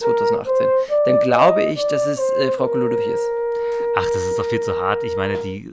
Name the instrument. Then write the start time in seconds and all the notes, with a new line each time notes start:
horn
0.01 A#4
0.45 C5
0.88 D5
1.29 D#5
1.75 D5
2.16 C5
2.58 A#4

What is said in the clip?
2018, dann glaube ich, dass es äh, Frau Ludwig ist. Ach, das ist doch viel zu hart. Ich meine, die